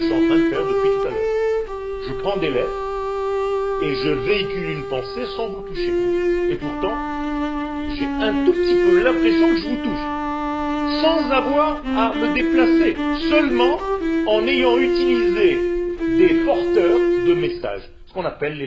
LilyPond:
\new Staff \with { instrumentName = "viola" } { \time 4/4 \tempo 4 = 109 e'4 g'4 a'4 g'4~ | g'1~ | g'2~ g'8 f'4. | d'2~ d'8 cis'4 f'8~ |
f'8 e'4 d'2~ d'8~ | d'4. c'8 d'8 e'4 d'8 | e'8 f'8 g'8 e'8 f'2~ | f'4 e'4 f'2 | }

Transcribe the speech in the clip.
je suis en train de faire depuis tout à l'heure. Je prends des lettres et je véhicule une pensée sans vous toucher. Et pourtant, j'ai un tout petit peu l'impression que je vous touche, sans avoir à me déplacer, seulement en ayant utilisé des porteurs de messages, ce qu'on appelle les